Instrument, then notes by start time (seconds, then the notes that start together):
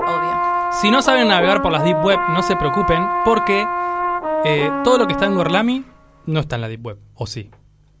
trombone
0.00 F4
1.04 D#4
1.41 C#4
1.75 D#4
2.12 F4
4.22 D#4
4.59 C#4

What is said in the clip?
Obvio. Si no saben navegar por las Deep Web, no se preocupen, porque eh, todo lo que está en Gorlami no está en la Deep Web, o sí.